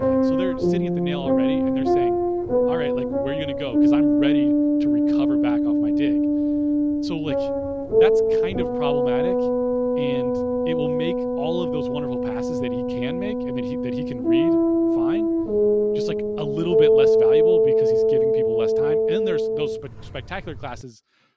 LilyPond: \new Staff \with { instrumentName = "tuba" } { \time 4/4 \tempo 4 = 97 c'4 f4 c'4 f'4 | b4 cis'4 d'2~ | d'2.~ d'8. cis'16~ | cis'8. a4 b2~ b16~ |
b1~ | b2. e'4~ | e'4 gis2 a4~ | a1 | }